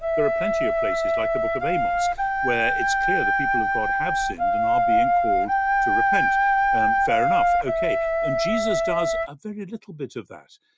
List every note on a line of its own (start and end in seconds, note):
0.00 1.59 E5
1.59 2.14 F5
2.16 4.34 G5
4.37 5.45 F5
5.45 7.08 G5
7.08 7.62 F5
7.65 9.27 E5